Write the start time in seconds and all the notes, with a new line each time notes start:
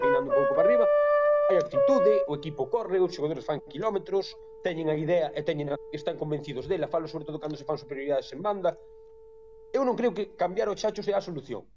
0.00 B4
0.29 C#5
0.55 D5
1.72 C#5
2.29 A4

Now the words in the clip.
peinando un pouco para arriba, hai actitude, o equipo corre, os xogadores fan kilómetros, teñen a idea e teñen a, están convencidos dela, falo sobre todo cando se fan superioridades en banda. Eu non creo que cambiar o Chacho sea a solución.